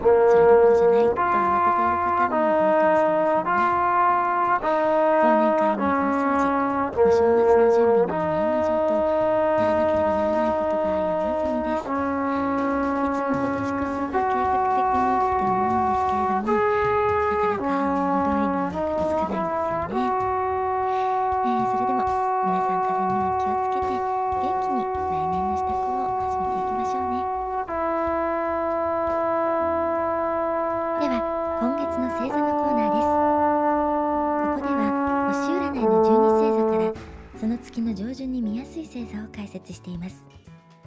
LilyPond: \new Staff \with { instrumentName = "trombone" } { \time 4/4 \tempo 4 = 52 ais4 f'4 dis'4 f'4 | dis'4 cis'4 ais4 dis'4~ | dis'2~ dis'16 cis'4.~ cis'16~ | cis'16 fis'2 gis'4 cis'8.~ |
cis'16 dis'8 e'8 fis'2~ fis'8.~ | fis'1 | e'1 | d'2 cis'4 a4 | }